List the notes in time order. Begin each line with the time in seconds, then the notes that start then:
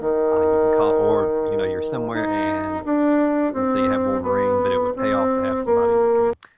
0.00 D#3
2.13 D#4
2.85 D4
3.53 C4
4.22 B3
4.96 C4
5.65 A#3